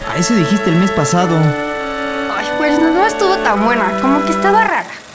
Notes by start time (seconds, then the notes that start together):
0.00 A3 A4 C#5 E5
1.17 D4 D5 F#5
1.77 C#4
2.33 B3 D4
2.95 A3 C#5
3.49 G3 E4 B4 E5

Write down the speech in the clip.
A eso dijiste el mes pasado. Ay, pues no, no estuvo tan buena, como que estaba rara.